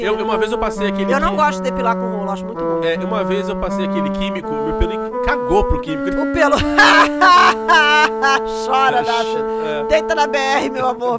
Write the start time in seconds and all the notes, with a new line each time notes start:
0.02 A3
0.75 G3
1.46 F#3
2.53 E3
2.94 F#3
3.67 G3
4.41 A3
5.10 B3
5.85 C#4
6.59 D4
7.33 A3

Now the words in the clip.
Eu, uma vez eu passei aquele. Eu não qui- gosto de depilar com rolo, acho muito ruim. É, uma vez eu passei aquele químico, meu pelo cagou pro químico. O pelo. Chora, Nath. É. Deita na BR, meu amor.